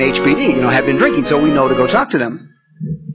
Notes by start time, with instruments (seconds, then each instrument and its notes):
0.00 bassoon F#3, viola A#3 C#4, violin F#4
0.39 bassoon F3, viola G#3, violin C#5
0.60 viola D#4
0.78 bassoon C#3, viola F4
1.03 viola A#3
1.20 bassoon G#3, viola B3 G#4, violin D#5
1.44 bassoon F#3
1.62 bassoon F3, viola C#4, violin C#5
1.84 viola B3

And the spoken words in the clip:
HBD, you know, had been drinking, so we know to go talk to them.